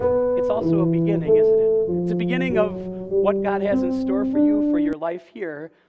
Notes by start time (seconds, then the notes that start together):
0.00 B3
0.60 E3
1.26 A3
1.87 F3
2.49 F#3
3.09 G3
3.71 C4
4.33 D4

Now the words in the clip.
it's also a beginning, isn't it? It's a beginning of what God has in store for you, for your life here,